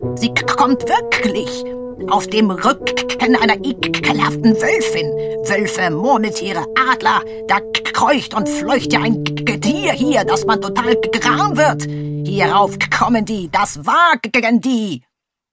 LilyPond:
\new Staff \with { instrumentName = "tuba" } { \time 4/4 \tempo 4 = 150 b,4 b4 ais4 b4~ | b4 fis2 b4 | a8 g8 fis8 e8 d4 a4~ | a1~ |
a1~ | a4 d'4 d2 | d'8 cis'8 b8 a8 g4 a4 | d2. g4 | }